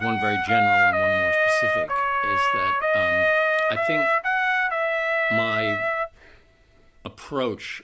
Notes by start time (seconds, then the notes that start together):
0.00 F#5
0.48 F5
0.92 D#5
1.88 C#5
2.80 D#5
3.75 E5
4.23 F#5
4.70 E5